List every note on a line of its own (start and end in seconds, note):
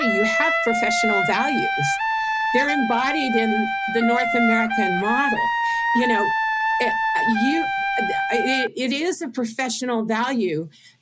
0.00 0.66 E5
0.66 1.33 F5
1.33 1.99 G5
1.99 2.65 A5
2.67 4.00 G5
4.00 4.67 F5
4.69 5.02 G5
5.02 5.35 G#5
5.35 6.01 A#5
6.01 7.34 A5
7.34 8.67 G5